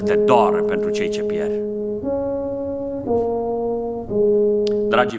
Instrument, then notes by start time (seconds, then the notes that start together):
tuba
0.00 G#3
2.02 C#4
3.06 A#3
4.09 G#3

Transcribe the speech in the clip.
te doară pentru cei ce pierd. Dragii